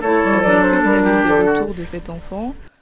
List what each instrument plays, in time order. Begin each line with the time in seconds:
0.00 bassoon A3, clarinet E4, oboe A4, flute C#5
0.24 bassoon G3
0.42 bassoon F#3, clarinet D4, flute D5
0.61 flute C5
0.83 bassoon G3, flute A#4
1.03 oboe G4
1.27 bassoon D3, flute A4
1.44 oboe F#4